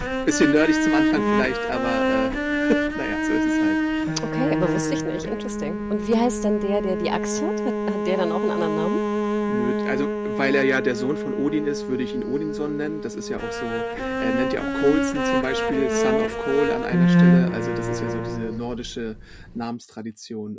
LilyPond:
\new Staff \with { instrumentName = "cello" } { \time 4/4 \tempo 4 = 103 c'8 d'8 dis'4 gis8 ais8 c'4 | d'4 dis'2 dis4~ | dis4 gis2.~ | gis1~ |
gis1~ | gis2. ais4 | c'4 cis'4 c'8 ais8 a4 | ais4 f4 ais,2 | }